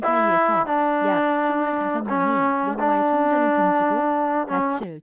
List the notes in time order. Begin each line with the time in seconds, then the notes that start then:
0.03 E4
0.66 D4
2.08 C#4
2.79 D4
4.47 C#4